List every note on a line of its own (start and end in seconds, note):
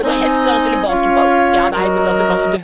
0.00 0.86 C4
0.00 0.85 D#4
0.00 0.88 D#5
0.00 0.87 G#5
0.87 1.71 C#4
0.87 1.72 F4
0.87 1.71 C#5
0.87 1.71 F5
1.71 2.56 F#3
1.71 2.56 F#4
1.71 2.56 A#4
1.71 2.56 D#5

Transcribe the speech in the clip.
det- hest klare å spille basketball? Ja, nei, men det, man- det